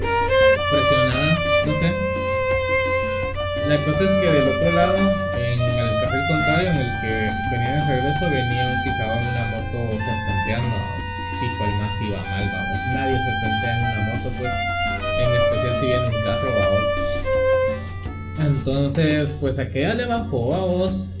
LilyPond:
\new Staff \with { instrumentName = "violin" } { \time 4/4 \tempo 4 = 108 ais'8 c''8 d''4 dis''8 d''8 c''4~ | c''2 d''2~ | d''2 dis''4 f''4 | g''1~ |
g''2 a''4 ais''4~ | ais''2 g''2~ | g''2 f''4 dis''8 d''8 | dis''4 d''2 c''4 | }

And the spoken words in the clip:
presionada, no sé. La cosa es que del otro lado, en el carril contrario, en el que venía de regreso, venía un pisado en una moto serpenteando. vamos. Fijo, el más iba mal, vamos. Nadie serpentea en una moto, pues. En especial si viene un carro, vamos. Entonces, pues aquella le bajó, vamos.